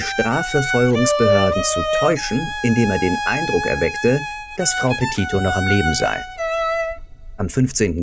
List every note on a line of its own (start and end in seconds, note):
0.00 0.30 G5
0.31 0.91 F#5
0.94 1.52 D5
1.52 2.13 D#5
2.15 4.58 G#5
4.58 4.88 F#5
4.90 5.00 G#5
5.00 5.15 A5
5.17 6.37 F#5
6.37 6.98 E5